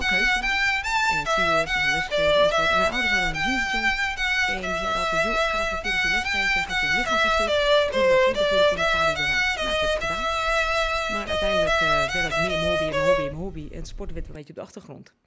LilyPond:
\new Staff \with { instrumentName = "violin" } { \time 4/4 \tempo 4 = 144 fis''4 g''4 a''4 e''4 | fis''4 d''4 e''4 fis''4 | g''2 fis''4 e''4~ | e''2 fis''4 g''4 |
fis''4 e''4 d''4 c''4 | d''4 e''4 fis''4 dis''4 | e''2. dis''4 | e''4 fis''8 e''8 dis''4 cis''4 | }